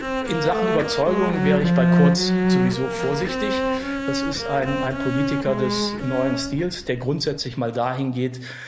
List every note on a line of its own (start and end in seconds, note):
0.00 0.25 C4
0.25 0.52 A#3
0.52 0.80 A3
0.82 1.06 A#3
1.06 1.33 G#3
1.33 1.60 F#3
1.63 2.17 F3
2.17 2.71 F#3
2.71 3.26 A#3
3.27 3.81 C4
3.81 4.35 C#4
4.36 4.63 A#3
4.63 4.91 C4
4.91 5.44 C#4
5.44 5.99 G#3
5.99 6.54 C#4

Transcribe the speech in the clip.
In Sachen Überzeugung wäre ich bei Kurz sowieso vorsichtig. Das ist ein, ein Politiker des neuen Stils, der grundsätzlich mal dahin geht,